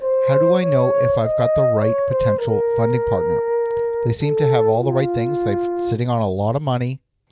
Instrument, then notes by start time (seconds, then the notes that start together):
horn
0.00 C5
0.60 C#5
1.22 D#5
1.80 C#5
2.10 C5
2.38 A#4
4.19 A4
4.78 F4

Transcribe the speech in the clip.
how do I know if I've got the right potential funding partner? They seem to have all the right things. They're sitting on a lot of money.